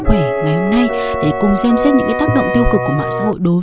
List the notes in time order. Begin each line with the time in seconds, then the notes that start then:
0.00 C#4 G#4 C#5 E5
0.87 A#3 F#4
1.68 B3 B4 D#5
2.52 B2
2.95 A#4